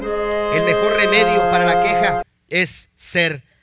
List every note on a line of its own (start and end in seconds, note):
0.00 1.11 G#3
0.00 2.22 G#4
0.00 2.22 C5
0.00 1.12 D#5
1.12 2.22 F3
1.12 2.22 F5